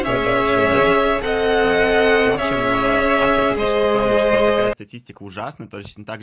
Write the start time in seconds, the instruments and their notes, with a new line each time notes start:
0.00 cello C#4, viola G#4, violin C#5 E5
1.21 cello C4, viola A4, violin D#5 F#5
2.36 cello C#4, viola G#4, violin C#5 E5
3.56 cello G#3, violin C5 D#5